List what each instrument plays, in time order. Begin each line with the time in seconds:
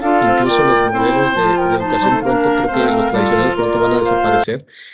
0.00 bassoon D4, clarinet F4, oboe A4, flute F5
0.25 bassoon C4
0.45 bassoon A#3, oboe D5, flute G5
0.92 bassoon C4, clarinet E4, oboe C5
1.35 bassoon F3, clarinet F4, flute A5
1.56 oboe A#4, flute G5
1.78 clarinet D#4, oboe C5, flute A5
2.00 bassoon G3
2.10 bassoon A3
2.21 bassoon A#3, clarinet D4, oboe A#4, flute F5
2.67 bassoon A3, clarinet C4, oboe C5
2.89 oboe A#4
3.11 bassoon G3, clarinet F4, oboe A4
3.36 bassoon F3
3.55 bassoon A#3, oboe A#4, flute D5
3.78 flute D#5
4.04 oboe C5, flute F5
4.22 bassoon A3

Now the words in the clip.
incluso los modelos de, educación pronto, creo que los tradicionales pronto van a desaparecer,